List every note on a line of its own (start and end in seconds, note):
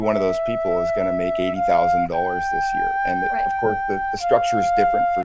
0.00 1.54 E5
1.54 2.07 F5
2.11 4.19 G5
4.19 5.23 F5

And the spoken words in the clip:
one of those people is going to make $80,000 this year. And right. of course, the, the structure is different for